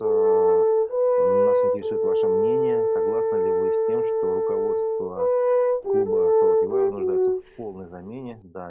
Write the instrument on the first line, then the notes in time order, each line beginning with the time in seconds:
horn
0.00 A4
0.89 B4
1.81 A4
5.15 B4
5.84 G4
6.05 A4
6.70 G4
6.97 F#4